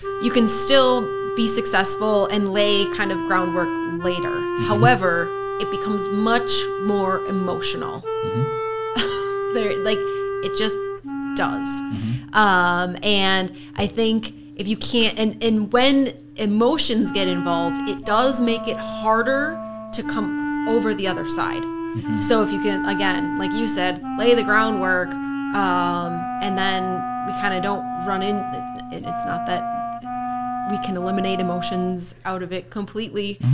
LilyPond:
\new Staff \with { instrumentName = "clarinet" } { \time 4/4 \tempo 4 = 60 g'2~ g'8 f'8 e'4 | f'4 g'2. | a'4 g'2 cis'4 | d'1~ |
d'4 cis'4 a2 | d'4 e'4 d'2 | c'4 cis'4 b2~ | b4 ais4 b4 ais4 | }